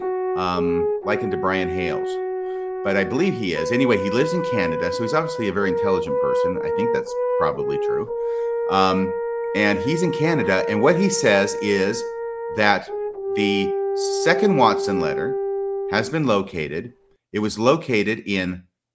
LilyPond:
\new Staff \with { instrumentName = "horn" } { \time 4/4 \tempo 4 = 119 fis'4 gis'4 fis'2~ | fis'2. b'4~ | b'2. ais'4 | b'4 ais'4 b'4 gis'4 |
ais'1~ | ais'1~ | ais'4. gis'8 g'2~ | g'1 | }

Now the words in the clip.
um, likened to Brian Hales, but I believe he is. Anyway, he lives in Canada, so he's obviously a very intelligent person. I think that's probably true. Um, and he's in Canada. And what he says is that the second Watson letter has been located. It was located in